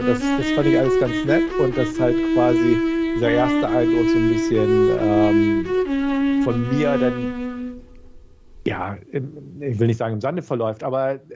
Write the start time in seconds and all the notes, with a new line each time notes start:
0.00 B3
0.20 C#4
0.40 D#4
0.62 E4
0.83 F#4
1.06 D#4
1.27 E4
1.50 F#4
1.72 D#4
1.94 E4
3.23 D4
3.67 E4
4.54 F#4
4.99 E4
5.65 F#4
5.85 C#4
6.48 B3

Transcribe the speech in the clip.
Das, das fand ich alles ganz nett und dass halt quasi dieser erste Eindruck so ein bisschen ähm, von mir dann ja, ich will nicht sagen im Sande verläuft, aber